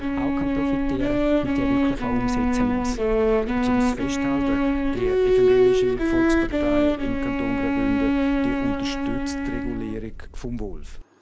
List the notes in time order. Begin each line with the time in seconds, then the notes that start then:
0.00 C#4
0.99 D4
1.45 C#4
1.99 B3
2.97 A3
3.46 B3
3.98 C#4
4.96 F#4
5.98 E4
6.51 D4
6.98 C#4